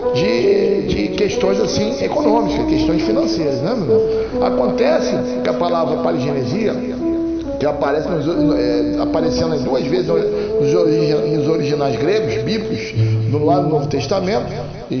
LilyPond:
\new Staff \with { instrumentName = "tuba" } { \time 4/4 \tempo 4 = 139 b4 g4 fis4 b4 | cis'4 d'4 dis'4 e'4 | cis'4 a4 b2~ | b1~ |
b16 e'4 cis'2 d'8.~ | d'4~ d'16 b2 gis8.~ | gis16 a2.~ a8.~ | a2 a,4 d4 | }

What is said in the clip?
de, de questões assim econômicas, questões financeiras, né, meu irmão? Acontece que a palavra paligenesia, que aparece nos, é, aparecendo duas vezes nos, nos originais gregos, bíblicos, do lado do Novo Testamento, e